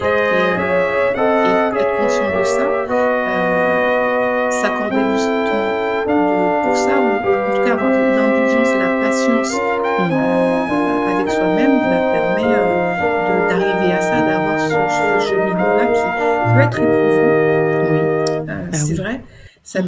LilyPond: <<
  \new Staff \with { instrumentName = "trumpet" } { \time 4/4 \tempo 4 = 104 dis''4 e''4 fis''4 e''4~ | e''4 dis''2.~ | dis''8 g''2 f''4.~ | f''4. e''2~ e''8~ |
e''8 f''8 g''8 gis''2 g''8~ | g''4. f''2 g''8~ | g''4. f''4 dis''8 f''4~ | f''4 dis''2. | }
  \new Staff \with { instrumentName = "horn" } { \time 4/4 c''4 cis''4 dis''4 cis''4~ | cis''4 b'2.~ | b'8 a'2. g'8~ | g'8 b'4 c''2~ c''8~ |
c''8 ais'4 c''4 ais'4.~ | ais'8 c''2 ais'4.~ | ais'2. c''8 ais'8~ | ais'8 f'8 g'2. | }
  \new Staff \with { instrumentName = "trombone" } { \time 4/4 gis'2 a'4 gis'4 | g'4 fis'2.~ | fis'8 e'2 d'4.~ | d'8 g'2.~ g'8~ |
g'8 f'4 dis'4 f'4 dis'8~ | dis'2~ dis'8 d'4 dis'8~ | dis'4. d'4 dis'4. | d'4 ais2. | }
  \new Staff \with { instrumentName = "tuba" } { \time 4/4 gis4 cis'4 c'4 cis'8 b8 | ais4 b2.~ | b8 c'4 cis'4 d'4 b8~ | b8 g4 c'2~ c'8~ |
c'8 cis'4 c'4 d'4 dis'8 | d'8 c'8 ais8 gis8 f8 ais8 gis8 g8 | f8 dis4 ais8 gis8 g8 gis8 ais8~ | ais8 ais,8 dis2. | }
>>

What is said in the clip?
et, euh, et être conscient de ça, euh, s'accorder du temps de, pour ça, ou en tout cas avoir l'indulgence et la patience mmh. euh, avec soi-même, bah, permet euh, d'arriver à ça, d'avoir ce, ce cheminement-là qui peut être éprouvant, Oui. euh, Ah c'est oui. vrai. Ça Mmh.